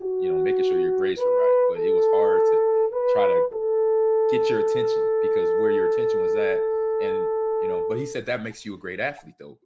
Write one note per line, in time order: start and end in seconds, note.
0.00 1.17 F#4
1.17 1.75 B4
1.75 2.92 A4
2.92 3.51 B4
3.51 8.22 A4